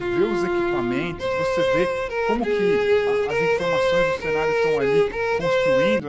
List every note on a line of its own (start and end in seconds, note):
0.00 1.19 F4
1.19 2.09 C5
2.09 2.39 A#4
2.43 3.28 G#4
3.28 3.58 A#4
3.58 4.18 C5
4.20 4.80 A#4
4.80 5.10 G#4
5.12 5.40 A#4
5.40 6.00 C5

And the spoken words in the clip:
vê os equipamentos, você vê como que a, as informações do cenário estão ali construindo,